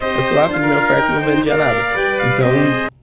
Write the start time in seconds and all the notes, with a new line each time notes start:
0.00 C4 G4 C5 D#5
0.46 D4 F4 F5
0.62 A#4
0.97 D#4 G5
1.21 C5
1.45 A#3 A#4 D5 F5
1.94 G3 B4 G5
2.19 F5
2.41 C4 G4 C5 D#5
2.66 G#4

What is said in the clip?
Aí eu fui lá, fiz minha oferta e não vendia nada. Então,